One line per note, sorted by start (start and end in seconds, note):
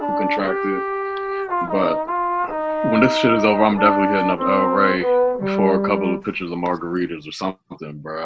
0.00 0.41 D4
0.47 1.49 G4
1.49 1.68 F4
1.68 2.07 D#4
2.07 2.48 F4
2.49 3.74 D#4
3.76 4.37 D4
4.37 4.99 C4
4.99 5.38 B3
5.38 6.21 G3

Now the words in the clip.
who contract it. But when this shit is over, I'm definitely hitting up El Rey for a couple of pictures of margaritas or something, bro.